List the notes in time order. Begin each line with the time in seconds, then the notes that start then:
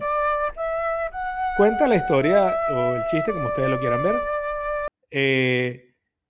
0.00 D5
0.56 E5
1.11 F#5
2.19 E5
3.27 D5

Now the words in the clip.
Cuenta la historia o el chiste, como ustedes lo quieran ver, eh,